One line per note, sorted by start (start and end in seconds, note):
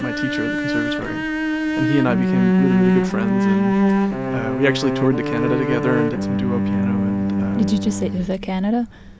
0.00 1.02 D4
1.04 2.06 D#4
2.07 3.08 F#3
3.09 4.10 G3
4.10 5.10 C3
5.10 6.12 D3
6.15 8.19 G2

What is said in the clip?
my teacher at the conservatory, and he and I became really really good friends, and uh, we actually toured to Canada together and did some duo piano, and uh, Did you just say the Canada?